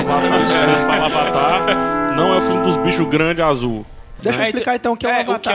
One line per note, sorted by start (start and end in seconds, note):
0.00 0.56 F3
0.00 1.07 C4
0.00 1.05 A4
0.00 0.54 A4
0.54 1.09 D3
0.54 1.07 F4
1.07 2.14 E3
1.07 1.62 B3
1.07 3.20 E4
1.07 2.12 G#4
1.62 1.88 C4
1.88 2.14 D4
2.14 3.20 A2
2.14 3.19 C4
2.14 3.21 A4